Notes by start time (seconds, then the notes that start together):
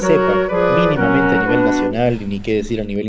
0.00 F#3 F#4 A#4 C#5
0.47 F3 G#4 B4 D5
0.94 F#3 C#4 F#4 A#4
1.44 B2 D4 B4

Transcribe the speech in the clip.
sepa mínimamente a nivel nacional ni qué decir a nivel